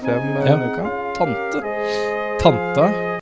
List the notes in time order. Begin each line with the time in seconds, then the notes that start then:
0.00 C4 D#4 G#4 G#5
0.41 F#5
0.82 C#4 F4 F5
1.22 G4 A#4
1.61 G#3 G#4 C5 D#5
2.41 F3 F5
2.80 D#5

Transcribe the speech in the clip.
frem Ja. denne uka. Tante. Tanta,